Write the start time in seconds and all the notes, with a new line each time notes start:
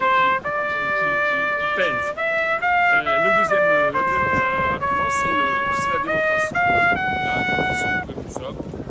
0.00 C5
0.43 D5
2.16 E5
2.61 F5
3.05 E5
3.48 D5
3.93 C5
4.79 C#5
6.06 D#5
6.54 F5
6.95 F#5